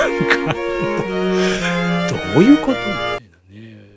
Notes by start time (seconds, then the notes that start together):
0.00 A#3 C#4 F4 A#4
0.51 F4 A#4 C#5
0.78 G#3
1.04 F#3 F#4 D#5
1.58 F3 G#4 C5 F5
1.87 D5
2.12 D#3 A#4 D#5 F#5
2.64 A#2 D5 F5
2.94 G#4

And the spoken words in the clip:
なんか、どういうこと？みたいなね。